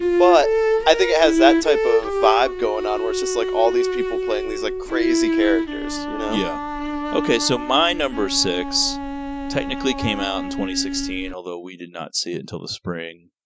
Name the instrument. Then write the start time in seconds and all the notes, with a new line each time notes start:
viola
0.00 F4
0.41 A4
0.82 A#4
1.22 E4
1.64 A4
2.03 G4
2.43 F#4
4.90 E4
5.66 D4
8.11 C#4